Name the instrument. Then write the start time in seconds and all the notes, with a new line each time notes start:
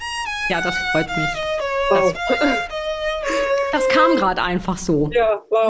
violin
0.00 A#5
0.25 G#5
0.53 F#5
1.07 F5
1.34 D#5
1.59 C#5
2.15 F5
2.70 D#5
3.23 C#5
3.74 C5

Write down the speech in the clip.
Ja, das freut mich. Wow. Das, das kam gerade einfach so. Ja, wow.